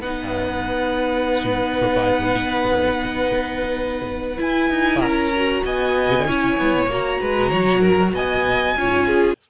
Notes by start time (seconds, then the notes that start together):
0.00 B3 D#4 B4 F#5
4.37 E4 G#5
4.69 D#4
4.99 C#4 A#4 A#5
5.36 F#4
5.64 B3 D#5 G#5
6.25 C#4 E4 C#5
6.57 B3
6.86 A#3 F#4
6.92 A#5
7.20 G#3 B4
7.50 F#3 C#5
7.80 A#4
8.12 B3 D#5 G#5
8.76 C#4 F4 C#5
9.06 G#4